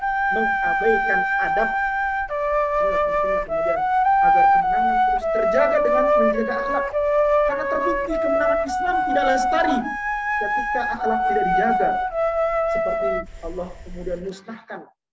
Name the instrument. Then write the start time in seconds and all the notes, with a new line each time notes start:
flute
0.00 G5
2.29 D5
3.47 E5
3.76 F#5
4.04 G5
4.61 F#5
5.21 E5
5.75 D5
6.33 C#5
6.92 D5
7.49 C#5
8.08 E5
8.66 F#5
9.81 G#5
10.98 F#5
12.10 E5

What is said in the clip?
mengabaikan adab. Inilah pentingnya kemudian agar kemenangan terus terjaga dengan menjaga akhlak. Karena terbukti kemenangan Islam tidak lestari ketika akhlak tidak dijaga. Seperti Allah kemudian musnahkan